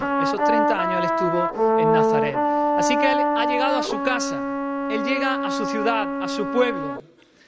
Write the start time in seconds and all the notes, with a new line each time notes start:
0.00 C#4
0.37 D4
0.76 E4
1.55 A3
2.32 D4
3.90 C#4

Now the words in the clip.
esos 30 años, él estuvo en Nazaret. Así que él ha llegado a su casa, él llega a su ciudad, a su pueblo.